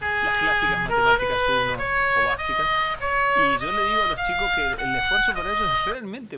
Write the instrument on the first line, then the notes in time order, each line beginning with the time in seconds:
oboe
0.01 G#4
0.89 A#4
1.18 B4
1.78 C#5
2.37 D#5
3.00 C#5
3.59 D#5
4.16 F5
4.77 F#5
5.34 D#5